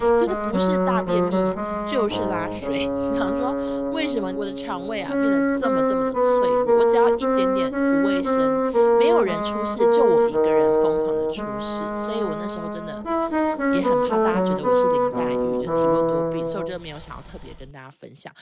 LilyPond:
\new Staff \with { instrumentName = "bassoon" } { \time 4/4 \tempo 4 = 115 ais8 gis8 fis4 f8 fis8 gis4 | gis,4 cis2.~ | cis4.~ cis16 cis'4 c'4 b16~ | b8. ais4 c'4 cis'4 c'16~ |
c'8. ais4 gis4 ais4 dis16~ | dis4.~ dis16 gis2~ gis16~ | gis4 e'8 dis'8 cis'8 b8 a8 fis8 | b4 b,4 e2 | }